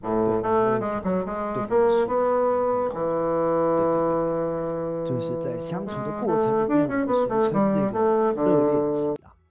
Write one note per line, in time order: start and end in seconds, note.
0.03 0.42 A2
0.42 0.80 A3
0.80 1.00 G#3
1.04 1.24 F#3
1.25 1.67 G#3
1.69 2.07 A#3
2.07 2.90 B3
2.94 5.85 E3
5.85 6.26 G#3
6.26 6.67 A3
6.67 6.88 D4
6.88 7.06 C#4
7.06 7.27 B3
7.28 7.49 A3
7.53 7.92 G3
7.92 8.34 A3
8.34 9.16 D3